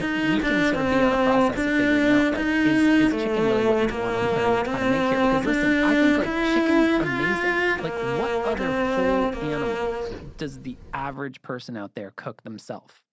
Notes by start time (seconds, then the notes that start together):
0.00 D#4
0.42 D4
0.74 C4
1.56 D4
2.36 D#4
3.11 A3
3.90 A#3
4.65 C4
5.44 D4
6.24 E4
7.03 F4
7.79 A#3
8.57 C4
9.33 A#3